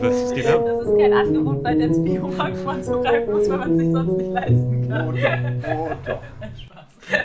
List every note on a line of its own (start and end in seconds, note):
0.00 0.40 B3
0.43 0.83 A#3
0.85 1.25 G#3
1.25 1.44 D#3
1.44 1.64 C#3
1.66 1.86 D#3
1.86 2.05 E3
2.05 2.86 F#3
2.87 3.06 B3
3.06 3.26 A#3
3.26 3.46 G#3
3.46 3.65 F#3
3.65 4.05 E3
4.05 4.45 F#3
4.47 5.68 B2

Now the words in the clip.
Was, was geht ab? das ist kein Angebot bei Dance Biomarkt, wo man zugreifen muss, weil man es sich sonst nicht leisten kann. Oh doch, oh doch. Spaß.